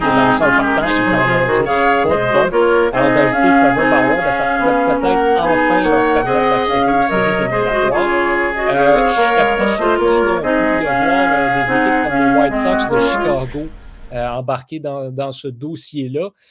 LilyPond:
<<
  \new Staff \with { instrumentName = "flute" } { \time 4/4 \tempo 4 = 144 gis'4. ais'8 c''2 | f''4 dis''4 cis''4 dis''4 | f''4 gis''4 f''2 | fis''4 gis''4 fis''2 |
f''4 dis''2 cis''4~ | cis''8 dis''8 f''2 dis''4 | cis''4 dis''4 f''2 | fis''4 f''4 dis''4 cis''4 | }
  \new Staff \with { instrumentName = "oboe" } { \time 4/4 dis'4 f'8 g'8 gis'2 | cis''4 c''4 ais'4 gis'4~ | gis'1 | ais'4 gis'4 cis''4 dis''4~ |
dis''8 cis''4. c''4 gis'4~ | gis'4 cis''2~ cis''8 c''8 | ais'4 gis'2.~ | gis'2~ gis'8 fis'8 f'4 | }
  \new Staff \with { instrumentName = "clarinet" } { \time 4/4 c'4 cis'4 dis'4 f'8 fis'8 | gis'4. fis'8 f'4 dis'4 | cis'4 dis'4 cis'2~ | cis'4 dis'2 gis'4~ |
gis'4 ais'4 gis'8 fis'8 f'4~ | f'8 fis'8 gis'4 ais'4. f'8~ | f'4 dis'4 cis'2 | dis'4 cis'4 c'4 cis'8 f'8 | }
  \new Staff \with { instrumentName = "bassoon" } { \time 4/4 gis,4 gis4. fis8 f8 dis8 | cis4 gis4 ais4 c'4 | cis'4 c'4 cis'4 b4 | ais4 b4 ais4 c'4 |
cis'4 fis4 gis4 cis4~ | cis4 cis'8 c'8 ais8 gis8 g8 a8 | ais4 c'4 cis'2 | c'4 cis'4 gis4 ais8 gis8 | }
>>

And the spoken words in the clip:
Les lanceurs partants, ils en ont juste pas de bons. Alors, d'ajouter Trevor Bauer, ben, ça pourrait peut-être enfin leur permettre d'accéder aux séries éliminatoires. Euh, je ne serais pas surpris non plus de voir euh, des équipes comme les White Sox de Chicago euh, embarqués dans, ce dossier-là.